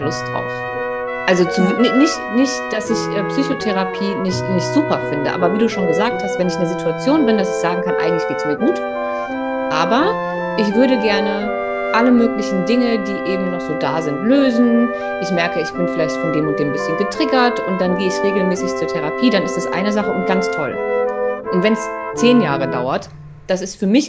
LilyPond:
<<
  \new Staff \with { instrumentName = "trumpet" } { \time 4/4 \tempo 4 = 84 dis''4. e''8 fis''8 e''8 dis''4 | cis''2 b'2 | e''8 fis''8 g''2 fis''4 | g''2 a''4 g''4 |
f''4 e''2. | d''4 g''4 e''4 d''4 | c''4 d''4 e''2 | f''4 e''8 d''8 c''4 b'4 | }
  \new Staff \with { instrumentName = "horn" } { \time 4/4 b'2 cis''4 b'4~ | b'4 ais'4 fis'2 | b'2 c''2 | d''4 c''2 b'8 cis''8 |
d''4 c''2. | d''2 c''4 b'4 | a'4 g'2. | a'4 b'4 a'4. gis'8 | }
  \new Staff \with { instrumentName = "trombone" } { \time 4/4 fis'1 | gis'4 fis'8 e'8 dis'4. cis'8 | b4 e'2 a'4 | g'8 f'8 e'4 f'8 e'8 d'4 |
g'1~ | g'2.~ g'8 f'8 | e'4 d'4 c'2~ | c'4 b4 e'4 f'8 e'8 | }
  \new Staff \with { instrumentName = "tuba" } { \time 4/4 b,4 b4 ais4 b4 | e4 fis4 b,4 b8 a8 | gis8 fis8 e4 a2 | b4 c'4 f4 g8 a8 |
b4 c'2. | b2 c'4 g4 | a4 b4 c'4 b4 | a4 gis4 a4 d8 e8 | }
>>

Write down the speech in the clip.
Lust drauf? Also zu, ja. nicht, nicht, dass ich äh, Psychotherapie nicht, nicht super finde, aber wie du schon gesagt hast, wenn ich in der Situation bin, dass ich sagen kann, eigentlich geht es mir gut, aber ich würde gerne alle möglichen Dinge, die eben noch so da sind, lösen. Ich merke, ich bin vielleicht von dem und dem ein bisschen getriggert und dann gehe ich regelmäßig zur Therapie, dann ist das eine Sache und ganz toll. Und wenn es zehn Jahre dauert, das ist für mich